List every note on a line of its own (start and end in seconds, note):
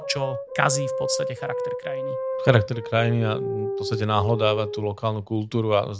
0.00 0.45 C#5
0.47 1.36 C5
1.36 1.80 B4
1.80 2.70 C5
2.71 2.94 A#4
2.95 3.16 G#4
3.16 4.06 G4
4.06 4.96 G#4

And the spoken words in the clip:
čo kazí v podstate charakter krajiny. Charakter krajiny a v podstate náhľadáva tú lokálnu kultúru a z